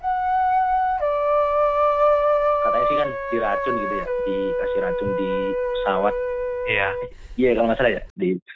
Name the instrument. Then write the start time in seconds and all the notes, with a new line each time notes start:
flute
0.00 F#5
1.00 D5
3.03 C#5
4.05 B4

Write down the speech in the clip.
Katanya sih kan diracun gitu ya, dikasih racun di pesawat. Iya. Eh, iya kalau nggak salah ya di